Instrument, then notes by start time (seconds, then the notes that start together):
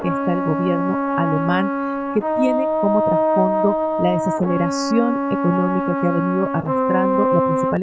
trombone
0.00 C#4
2.20 D#4
4.43 C#4
6.65 C4